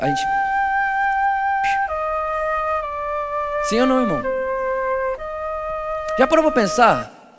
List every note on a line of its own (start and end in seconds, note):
0.00 1.87 G5
1.87 2.81 D#5
2.81 4.22 D5
4.22 5.16 C5
5.17 7.04 D#5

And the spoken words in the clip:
A gente... Sim ou não, irmão? Já parou para pensar